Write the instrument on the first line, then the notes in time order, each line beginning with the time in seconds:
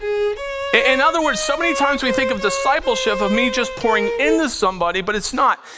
violin
0.00 G#4
0.36 C#5
1.21 D#5
1.59 C#5
2.01 C5
2.37 C#5
2.82 C5
3.80 A#4
4.22 A4